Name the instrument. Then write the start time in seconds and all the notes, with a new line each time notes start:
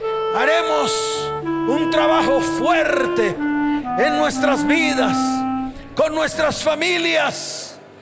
clarinet
0.00 A4
1.42 E4
2.87 F4
3.35 D4
3.82 B3
4.31 C4
4.54 D4
4.77 C4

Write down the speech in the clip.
haremos un trabajo fuerte en nuestras vidas, con nuestras familias,